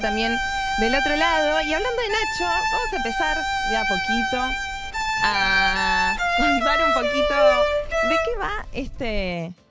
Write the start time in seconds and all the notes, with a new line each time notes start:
0.00 G5
2.08 A5
2.92 G5
4.93 A5
5.33 G5
5.75 A5
6.18 F5
6.60 E5
7.01 D5
7.91 E5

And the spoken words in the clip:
también del otro lado. Y hablando de Nacho, vamos a empezar de a poquito a contar un poquito de qué va este